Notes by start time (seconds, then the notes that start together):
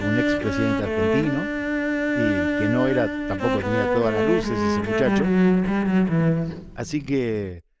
0.00 D4
0.43 C#4
0.83 A3
1.24 D4
3.39 C4
3.62 B3
4.02 A3
4.43 G#3
4.85 A3
5.05 G3
5.22 F#3
5.67 G3
5.86 F#3
6.08 E3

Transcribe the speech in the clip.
un expresidente argentino, y que no era, tampoco tenía todas las luces ese muchacho. Así que